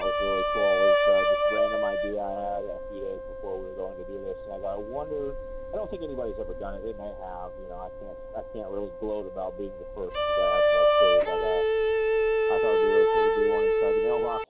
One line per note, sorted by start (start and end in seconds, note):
0.00 2.12 D5
2.12 10.14 C5
10.14 11.22 D5
11.25 14.44 A4